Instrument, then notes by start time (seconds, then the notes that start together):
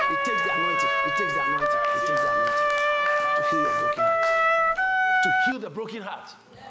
trumpet
0.00 C#5
1.60 D5
3.97 E5
4.76 F#5